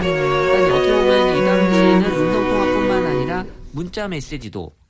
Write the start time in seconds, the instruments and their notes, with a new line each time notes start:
0.00 cello A#3, viola F#4, violin C#5
0.69 cello B3, violin D#5
1.03 violin B4
1.33 cello F#3, violin C#5
1.68 viola E4, violin A#4
2.02 cello B2, viola D#4, violin F#4 B4